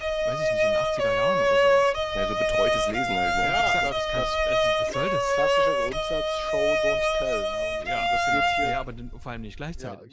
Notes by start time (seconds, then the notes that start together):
0.00 D#5
0.98 C#5
1.94 D#5
2.93 F5
3.91 D#5
4.92 C#5
5.92 D#5
7.85 F5